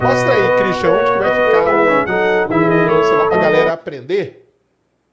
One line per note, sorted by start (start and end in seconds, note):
0.00 0.38 B2
0.00 1.65 F#4
0.00 0.82 B4
0.00 0.78 D#5
0.41 0.82 B3
0.82 1.24 A#3
0.82 1.23 C#5
0.82 1.22 C#5
1.22 1.44 B3
1.22 2.07 B4
1.22 1.64 D#5
1.44 1.64 A3
1.64 2.06 G#3
1.64 1.86 B3
1.64 2.06 E5
1.87 2.07 C#4
2.06 2.48 F#3
2.06 2.49 D#4
2.06 2.49 A4
2.06 2.47 F#5
2.50 2.87 E3
2.50 3.31 E4
2.50 2.90 G#4
2.50 2.69 E5
2.69 2.88 D#5
2.87 3.29 A3
2.87 3.70 A4
2.87 3.29 C#5
3.30 3.70 F#3
3.30 3.50 A3
3.30 3.70 D#5
3.50 3.70 B3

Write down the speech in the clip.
Mostra aí, Christian, onde que vai ficar o, o, o lance lá para a galera aprender.